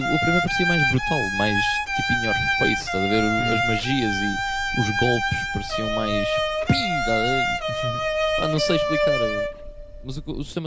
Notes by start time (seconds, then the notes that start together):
0.00 F5
0.47 G5
0.97 G#5
1.86 G5
2.86 F5
3.83 G5
5.69 D#5
6.66 F5
7.60 D#5
8.57 D5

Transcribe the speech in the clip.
o primeiro parecia mais brutal, mais tipo in your face, estás a ver? Hum. As magias e os golpes pareciam mais pim, tá Pá, não sei explicar, mas o, o, sistema